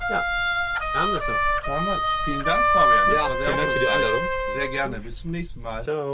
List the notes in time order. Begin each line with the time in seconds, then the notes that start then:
0.00 F5
0.80 D#5
1.20 D5
1.63 D#5
2.44 D5
3.23 C5